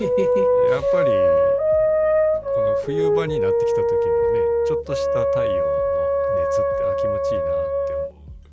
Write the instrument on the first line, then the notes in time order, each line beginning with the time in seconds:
horn
0.00 B4
0.80 C#5
1.58 D#5
2.42 C#5
2.83 G#4
3.24 A#4
4.86 C#5